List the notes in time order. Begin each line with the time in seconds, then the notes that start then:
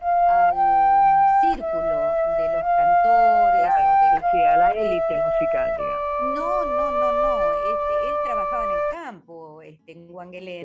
0.00 F5
0.50 G5
1.59 E5
2.62 F5
3.66 G5
4.21 F5
4.74 E5
5.78 D5